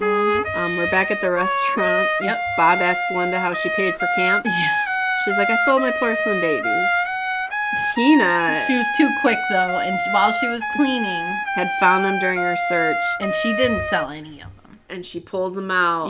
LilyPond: \new Staff \with { instrumentName = "trumpet" } { \time 4/4 \tempo 4 = 136 gis'4 dis''2 cis''4 | dis''4 f''2. | dis''4 f''4 gis''4 fis''4 | f''4 dis''2 f''4 |
fis''4 gis''4 ais''4 gis''4~ | gis''4 fis''4 f''2 | gis''2 g''2 | f''2 dis''2 | }